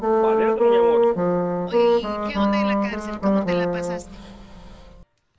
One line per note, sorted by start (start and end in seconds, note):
0.00 0.57 A3
0.57 1.15 A#3
1.15 1.71 F3
1.71 2.00 A#3
2.02 2.31 G#3
2.34 2.90 G3
2.90 3.19 G#3
3.22 3.44 G3
3.44 4.02 F3